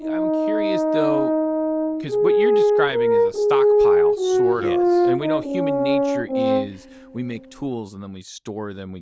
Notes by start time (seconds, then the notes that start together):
0.00 D#4
2.07 G#4
2.91 A#4
3.34 G#4
4.16 F#4
4.59 F4
5.20 D#4
5.43 C#4
6.27 C4